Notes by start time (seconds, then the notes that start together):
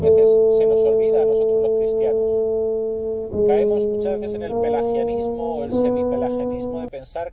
0.00 A3
3.32 G#3
4.49 A#3
5.71 B3